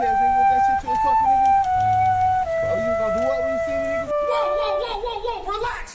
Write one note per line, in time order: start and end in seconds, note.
0.00 0.81 G5
0.86 1.25 A5
1.25 1.63 G5
1.63 2.44 F#5
2.44 4.05 E5
4.05 4.86 D5